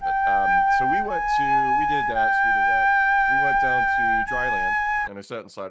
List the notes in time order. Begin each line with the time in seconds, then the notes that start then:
0.00 G5
1.06 G#5
2.14 G5
4.26 G#5